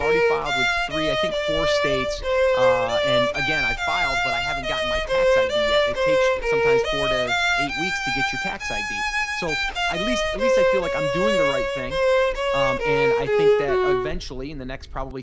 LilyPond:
\new Staff \with { instrumentName = "violin" } { \time 4/4 \tempo 4 = 136 ais'4 f''4 dis''4 d''4~ | d''4 c''4. d''4 g''8~ | g''8 f''2 dis''4 c''8~ | c''8 d''4 c''4 ais'4 dis''8~ |
dis''8 f''4 g''2 gis''8~ | gis''4. g''8 f''8 dis''4 c''8~ | c''8 cis''2~ cis''8 c''4 | cis''4 ais'4 gis'4 fis'4 | }